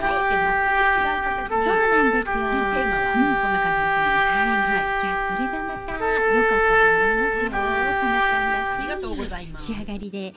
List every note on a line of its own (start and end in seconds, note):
0.00 1.49 G4
1.49 2.24 A4
2.25 5.99 G4
5.99 7.49 A4
7.51 9.01 G4